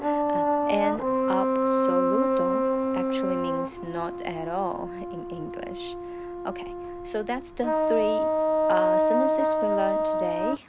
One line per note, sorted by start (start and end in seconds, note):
0.00 0.98 D4
1.00 3.69 C4
3.69 7.62 F4
7.62 10.56 D#4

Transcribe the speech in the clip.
uh, en absoluto actually means not at all in English. Okay, so that's the three uh, sentences we learned today.